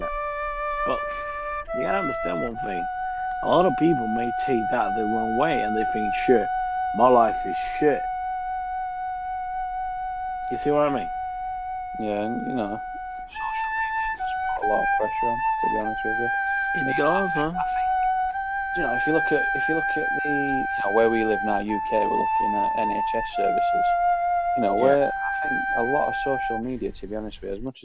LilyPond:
\new Staff \with { instrumentName = "flute" } { \time 4/4 \tempo 4 = 72 d''2 e''4 fis''4~ | fis''1~ | fis''1~ | fis''1 |
a''4 fis''8 g''8 a''4 g''4~ | g''4 fis''4 g''2~ | g''2 a''2 | f''2 g''2 | }